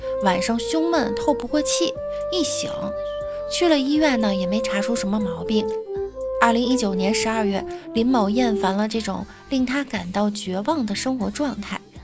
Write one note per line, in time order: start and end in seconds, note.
0.00 0.48 C5
0.48 1.46 A#4
1.48 1.94 C5
1.94 3.89 D5
3.92 5.14 C5
5.15 5.37 B4
5.37 5.85 A4
5.85 6.09 G4
6.13 6.59 C5
6.59 6.84 B4
6.84 7.32 A4
7.32 7.56 G4
7.56 7.81 F4
7.82 8.06 E4
8.06 8.29 F#4
8.29 8.78 G4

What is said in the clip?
晚上胸闷透不过气，一醒去了医院呢，也没查出什么毛病。二零一九年十二月，林某厌烦了这种令他感到绝望的生活状态，